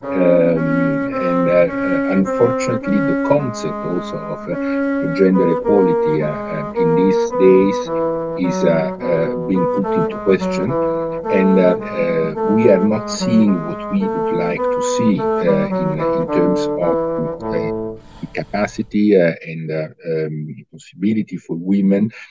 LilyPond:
\new Staff \with { instrumentName = "bassoon" } { \time 4/4 \tempo 4 = 107 cis4 cis'4 c'4 cis'4 | c'4 cis'4 gis2 | cis'4. b8 ais4 gis4 | ais4 b4 e4 fis4 |
b,4 b8 a8 gis8 fis8 e4 | a4 gis4 a4 gis8 fis8 | gis4 a4 b4 a8 g8 | fis8 e8 d4 e4 a,4 | }